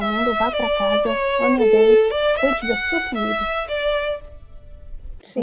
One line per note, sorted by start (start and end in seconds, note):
0.00 0.53 E5
0.53 1.06 D5
1.06 1.57 C#5
1.57 2.10 A4
2.10 2.36 D5
2.36 2.61 E5
2.61 3.13 F#5
3.14 3.67 E5
3.68 4.21 D5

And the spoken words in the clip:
o mundo, vá para casa, ame a Deus e cuide da sua família. Sim.